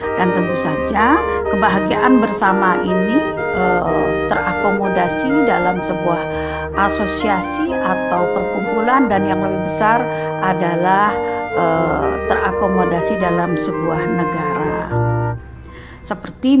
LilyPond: <<
  \new Staff \with { instrumentName = "trumpet" } { \time 4/4 \tempo 4 = 125 dis''2 d''4 dis''4 | c''4 ais'4 dis''4 f''4 | dis''4 f''4 g''4 f''4 | g''2 dis''4 f''8 g''8 |
gis''4 f''2 g''4~ | g''2. f''4~ | f''4 dis''4 d''4 dis''4 | d''8 c''2~ c''8 ais'4 | }
  \new Staff \with { instrumentName = "horn" } { \time 4/4 ais'4 c''4 ais'2 | gis'4 f'4 ais'8 gis'16 g'16 gis'4 | g'4 ais'2.~ | ais'1 |
c''2 ais'2~ | ais'1 | c''8 a'8 ais'2~ ais'8 a'8 | ais'2 a'4 f'4 | }
  \new Staff \with { instrumentName = "trombone" } { \time 4/4 g'2 f'4 dis'4~ | dis'4 d'4 dis'4. d'8 | ais4 d'4 dis'4. d'8 | dis'2 g'4 f'4 |
dis'2 d'4 dis'4~ | dis'2. d'4 | c'4 g'4 f'4 dis'8 f'8 | g'4 f'4. dis'8 d'4 | }
  \new Staff \with { instrumentName = "tuba" } { \time 4/4 dis'8 d'8 c'4 ais8 gis8 g8 dis8 | gis4 ais8 gis8 g8 dis8 ais4 | dis4 ais8 gis8 g8 dis8 ais4 | dis2 dis'4 d'4 |
c'4 gis4 ais4 dis4~ | dis2. ais4 | a8 f8 g8 a8 ais8 a8 g8 f8 | dis4 f2 ais,4 | }
>>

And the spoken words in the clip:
dan tentu saja kebahagiaan bersama ini uh, terakomodasi dalam sebuah asosiasi atau perkumpulan dan yang lebih besar adalah uh, terakomodasi dalam sebuah negara. Seperti